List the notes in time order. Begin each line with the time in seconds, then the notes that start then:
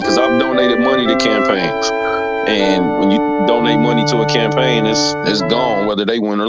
0.00 E4 G4 C5 G5
0.51 B3 D5
1.04 C4 C5 E5
1.53 C#4 E4 A4 G5
2.57 D4 F#5
3.59 D3
4.89 D4
5.36 C#4 E4 E5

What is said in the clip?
because I've donated money to campaigns, and when you donate money to a campaign, it's it's gone whether they win or